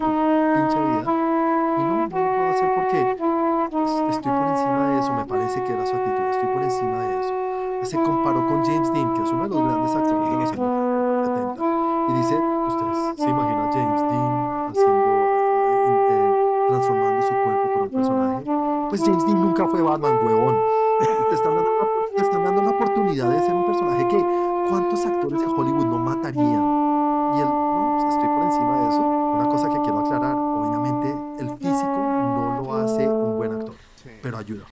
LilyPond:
\new Staff \with { instrumentName = "saxophone" } { \time 4/4 \tempo 4 = 57 dis'4 e'4 fis'4 e'8 dis'8 | cis'4 fis'2~ fis'8 e'8~ | e'4 dis'4 b4 e'4~ | e'8 d'4. g'2~ |
g'4 c'8 d'8 e'4 a'4~ | a'4 g'4 f'2 | e'4 d'2.~ | d'2 cis'4 a4 | }